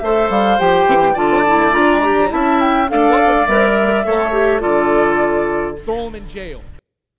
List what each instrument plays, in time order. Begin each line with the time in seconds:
0.00 bassoon A3, clarinet A4, oboe C5, flute E5
0.29 bassoon G3, flute F5
0.58 bassoon F3, clarinet G4, flute G5
0.86 bassoon E3
1.13 bassoon D3, clarinet F4, oboe D5, flute A5
1.46 clarinet E4
1.71 bassoon D4, clarinet F4, flute A#5
2.03 clarinet G4
2.28 bassoon C#4, clarinet E4, oboe E5, flute A5
2.60 flute G5
2.88 bassoon D4, clarinet A4, oboe D5, flute F5
3.46 bassoon G3, clarinet A#4, flute E5
4.04 bassoon A3, clarinet A4, oboe C#5
4.32 clarinet G4
4.60 bassoon D3, clarinet F4, oboe A4, flute D5